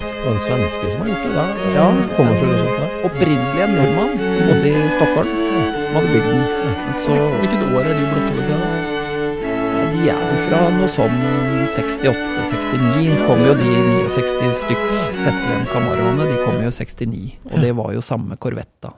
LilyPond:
<<
  \new Staff \with { instrumentName = "violin" } { \time 4/4 \tempo 4 = 115 dis''2 f''8 fis''8 dis''4~ | dis''2 f''2 | fis''4 gis''4 fis''2~ | fis''2 e''2 |
fis''2 e''4 fis''4~ | fis''4 e''2 fis''4 | e''4 d''4 cis''4 dis''4 | e''4 fis''4 e''4 dis''4 | }
  \new Staff \with { instrumentName = "violin" } { \time 4/4 c''2 cis''2 | c''2 cis''4 gis'4 | a'4 b'4 cis''4 a'4~ | a'4 b'2 a'4~ |
a'1~ | a'1 | b'8 cis''8 fis'8 gis'8 ais'4 b'4~ | b'4 ais'8 b'8 cis''8 ais'8 b'4 | }
  \new Staff \with { instrumentName = "viola" } { \time 4/4 gis'2. ais'4 | gis'2. cis'4~ | cis'4 d'4 e'4 d'4~ | d'2. cis'4 |
d'2 cis'4 d'4~ | d'4 cis'8 d'8 e'8 cis'8 d'4~ | d'8 cis'8 d'8 e'8 fis'2 | gis'4 cis'4 fis'2 | }
  \new Staff \with { instrumentName = "cello" } { \time 4/4 gis2 cis'4 fis4 | gis2 cis'2 | fis4 b4 a4 d4 | d'8 cis'8 b8 a8 g4 a8 g8 |
fis8 e8 d4 a,4 d8 e8 | fis8 d8 a8 b8 cis'8 a8 d'8 b8 | gis8 ais8 b4 fis4 b4 | gis4 fis8 gis8 ais8 fis8 b4 | }
>>